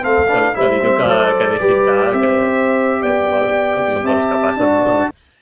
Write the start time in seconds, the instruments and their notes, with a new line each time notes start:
0.00 tuba A3, trombone C4, horn A4, trumpet F5
0.27 trombone D4, horn B4
0.53 tuba G3, trombone E4, horn C5, trumpet E5
0.79 trombone C4
1.04 tuba F#3, trombone A4, trumpet D5
1.58 tuba G3, trombone G4, horn B4
2.12 tuba C4, horn C5, trumpet E5
3.00 tuba B3, horn D5, trumpet G5
4.03 tuba C4, horn E5, trumpet A5
4.56 tuba D4, trombone F#4, horn D5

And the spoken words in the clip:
que, que li diu que, que deixi estar, que, que és igual, que són coses que passen, no?